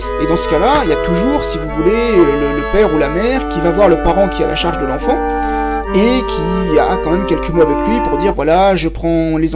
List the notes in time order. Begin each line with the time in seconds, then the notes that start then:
0.00 B3 G#4 B4 D#5
0.41 A4
0.82 E3 G#4 E5
1.65 A3 A4 C#5
3.32 D4 D5 F#5
4.58 C4
4.99 A#3 D4 G5
5.41 A3
5.83 G3 G4 A#5
6.25 A3
6.65 A#3
7.08 C4
7.50 D4 F4 A5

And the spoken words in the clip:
Et dans ce cas-là, il y a toujours, si vous voulez, le, père ou la mère qui va voir le parent qui a la charge de l'enfant et qui a quand même quelques mots avec lui pour dire voilà, je prends les